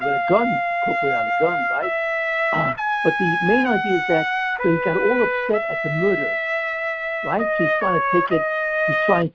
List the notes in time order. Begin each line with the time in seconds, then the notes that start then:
0.00 F5
1.81 E5
2.77 G#5
3.65 F#5
4.58 B4
5.52 E5
7.38 D#5
7.80 C#5
8.30 D#5